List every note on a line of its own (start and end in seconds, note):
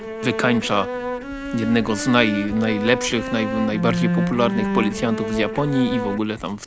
0.00 0.61 A3
0.61 1.21 B3
1.21 1.83 C#4
1.88 2.49 D4
2.49 3.10 B3
3.11 3.72 C4
3.72 4.34 F3
4.34 4.91 G3
4.91 5.53 A3
5.59 6.18 B3